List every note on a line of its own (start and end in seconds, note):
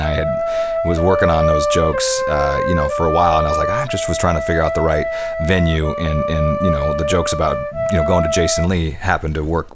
0.00 0.96 E5
0.96 1.92 D5
1.92 2.89 C5
2.89 3.85 D5
3.86 5.80 E5
5.80 7.71 D5
7.71 8.68 E5